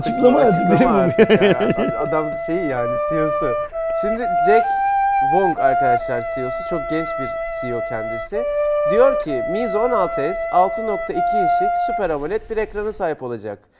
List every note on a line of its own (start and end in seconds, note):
0.00 0.92 F5
0.95 2.75 E5
2.75 3.67 D5
3.71 4.17 E5
4.20 4.62 F5
4.62 5.55 G5
5.55 5.98 F5
5.98 8.29 E5
8.32 9.25 D5
9.26 11.11 E5
11.11 12.03 F5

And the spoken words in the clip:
Açıklama artık mi bu? artık yani. Adam şeyi yani CEO'su. Şimdi Jack Wong arkadaşlar CEO'su çok genç bir CEO kendisi. Diyor ki Mizu 16S 6.2 inçlik Super AMOLED bir ekrana sahip olacak.